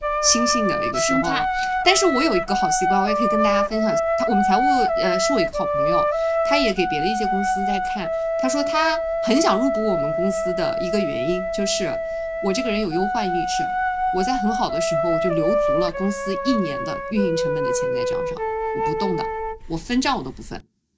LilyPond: \new Staff \with { instrumentName = "flute" } { \time 4/4 \tempo 4 = 98 d''4. e''8 fis''4 e''4 | fis''4 d''4 e''4 fis''4 | e''4 d''4 e''4 fis''4~ | fis''4 e''2.~ |
e''1~ | e''4 fis''2. | e''4 d''4 cis''2 | b'2 a'2 | }